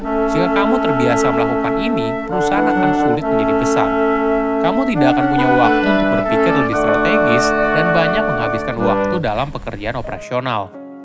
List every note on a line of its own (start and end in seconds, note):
0.00 2.29 A3
0.00 2.30 C#4
0.00 5.36 A4
0.00 2.29 E5
2.29 2.51 D3
2.29 3.19 D4
2.29 3.17 F#5
2.53 2.74 E3
2.74 2.96 F#3
2.98 3.20 D3
3.19 4.92 A3
3.19 4.94 C#4
3.19 4.94 E5
4.92 5.14 D4
4.92 6.26 D4
4.92 5.82 F#5
5.17 5.36 C#4
5.36 5.57 B3
5.36 6.24 B4
5.61 5.81 A3
5.81 6.25 G3
5.81 6.47 E5
6.24 6.68 A3
6.24 6.70 C#4
6.24 6.68 A4
6.47 8.77 D5
6.68 8.76 D3
6.68 8.73 A3
6.68 8.77 F#4
8.73 9.21 G2
8.73 9.17 G3
8.73 9.21 D4
8.79 9.23 B4